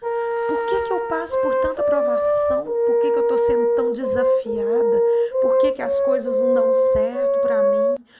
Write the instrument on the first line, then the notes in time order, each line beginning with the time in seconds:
horn
0.02 A#4
1.29 C5
1.76 D5
2.65 A#4
3.99 C5
4.45 A#4
5.31 C5
5.78 C#5
6.24 C5
7.12 C#5